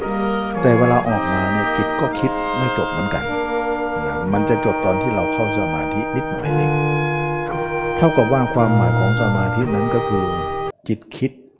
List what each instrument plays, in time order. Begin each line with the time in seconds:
0.00 double bass G3, saxophone A#3, oboe A#4 D#5
0.53 double bass F3, oboe G#4 C#5
1.04 double bass C4, saxophone D#4, oboe G4 D#5
1.62 double bass A#3
2.11 double bass G#3, oboe C5 F5
3.20 double bass A#3, saxophone D4, oboe A#4
4.27 double bass D#3, saxophone D#4, oboe G5
6.42 double bass D3, saxophone F4, oboe G#5
7.51 double bass D#3, oboe G5
8.03 saxophone D#4
8.57 double bass A#2, oboe F5
9.12 saxophone D4
9.63 double bass D#3, saxophone G4, oboe D#5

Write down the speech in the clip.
แต่เวลาออกมาเนี่ยจิตก็คิดไม่จบเหมือนกันนะมันจะจบตอนที่เราเข้าสมาธินิดหน่อยเองเท่ากับว่าความหมายของสมาธินั้นก็คือจิตคิด